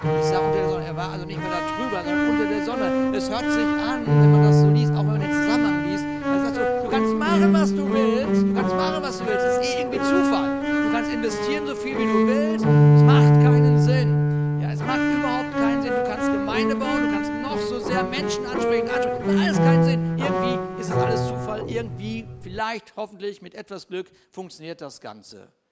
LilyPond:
\new Staff \with { instrumentName = "double bass" } { \time 4/4 \tempo 4 = 89 dis2 dis'4 d'4 | c'4 d'4 d4.~ d16 d'16~ | d'4~ d'16 cis'8 b8 a8 g4 a16~ | a16 g8 fis4 b4 cis'4 d'16~ |
d'8. gis4 a4 d4~ d16~ | d2 d'4 cis'8 b8 | cis'8 a8 d'4 gis8 fis8 gis8 ais8 | b8 g8 e4 fis4 b,4 | }